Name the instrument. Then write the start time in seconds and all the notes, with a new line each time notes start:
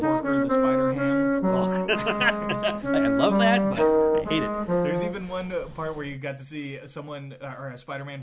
bassoon
0.00 D#4
0.23 C#4
0.48 C4
0.95 C#4
1.41 F#3
1.90 G#3
2.82 C#4
3.29 G3
3.76 D#3
4.24 G#3
4.67 F3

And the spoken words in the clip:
Porker, the Spider Ham. Oh. I love that, but I hate it. There's even one uh, part where you got to see someone uh, or a Spider-Man